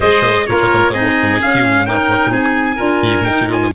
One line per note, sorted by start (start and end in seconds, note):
0.00 0.47 G#3
0.00 0.47 G#4
0.00 0.45 C5
0.00 0.46 D#5
0.46 0.93 A#3
0.46 0.93 F4
0.46 0.92 A#4
0.46 0.93 C#5
0.92 1.39 C4
0.92 1.39 D#4
0.92 1.85 G#4
0.92 1.39 D#5
1.39 1.86 C#4
1.39 2.30 C#4
1.39 1.86 F5
1.86 2.76 D#4
1.86 2.31 A#4
1.86 2.32 G5
2.30 2.77 C4
2.30 2.75 G#4
2.30 3.23 G#5
2.75 3.26 D4
2.75 3.23 F4
2.75 3.69 A#4
3.23 3.71 D#4
3.23 3.48 D#4
3.23 3.47 G5
3.48 3.71 F4
3.48 3.71 G#5